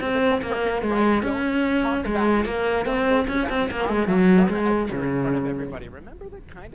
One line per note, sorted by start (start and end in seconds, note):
0.00 0.41 C4
0.42 0.82 A#3
0.82 1.22 G#3
1.22 2.04 C#4
2.05 2.45 G#3
2.45 2.85 A#3
2.85 3.26 C4
3.27 3.48 C#4
3.49 3.69 C4
3.71 3.88 A#3
3.88 4.07 G#3
4.07 4.47 F#3
4.48 4.89 G#3
4.90 5.72 C#3